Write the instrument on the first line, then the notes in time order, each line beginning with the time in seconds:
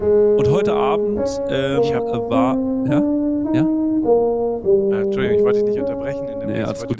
tuba
0.00 G#3
1.16 C#4
1.74 A#3
2.31 C4
2.88 D4
3.44 D#4
4.05 A#3
4.63 G3
5.22 G#3
5.77 C#4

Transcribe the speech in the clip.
Und heute Abend ähm, hab, war, ja, ja? Äh, Entschuldigung, ich wollte dich nicht unterbrechen in dem Nee, alles gut.